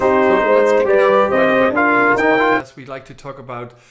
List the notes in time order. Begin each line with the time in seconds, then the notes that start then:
0.00 C4 D#4 G4 C5
0.42 G#3 C5
0.84 G3 G4 B4 D5
1.28 C4 C5 D#5
1.70 D4 F4 A#4 F5
2.15 D#4 G5
2.38 F4